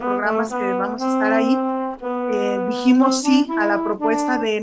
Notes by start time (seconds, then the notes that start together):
0.00 B3
0.23 A3
0.50 B3
0.97 C4
2.00 B3
2.96 C4
3.21 D4
3.45 E4
3.96 D4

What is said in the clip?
programas que vamos a estar ahí? Eh, dijimos sí a la propuesta de